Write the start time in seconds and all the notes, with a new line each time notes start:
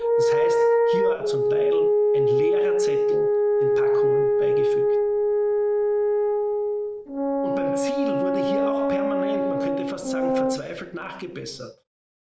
0.00 A#4
1.20 G#4
7.05 C#4
10.03 C4